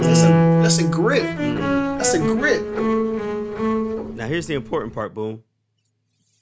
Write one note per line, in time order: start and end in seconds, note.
0.00 1.19 E3
1.19 1.36 E4
1.36 1.56 D4
1.59 1.99 C#4
1.99 2.19 B3
2.19 2.37 A3
2.37 2.77 G#3
2.79 3.17 A3
3.17 3.57 G#3
3.58 3.98 A3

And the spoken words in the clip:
That's Mm. a that's a grip. Mm. That's a grip. Now here's the important part, boom.